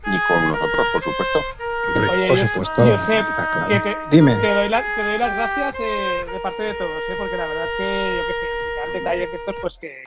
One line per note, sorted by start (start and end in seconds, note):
0.03 0.52 G#4
0.52 1.01 A#4
1.01 1.53 C5
1.59 2.33 A#4
2.33 2.59 G#4
2.63 4.19 D#4
4.19 4.71 A#4
4.72 5.22 G#4
5.22 5.73 G4
5.73 6.25 C5
6.26 9.65 A#4